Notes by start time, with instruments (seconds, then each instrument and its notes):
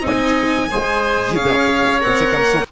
0.00 bassoon C4, viola D#4, oboe D#5
0.06 violin G#5
0.70 bassoon G#3, viola G#4, oboe C5
1.34 bassoon C#4, oboe C#5, violin F5
2.00 bassoon C4, viola A#4, violin F#5
2.35 bassoon A#3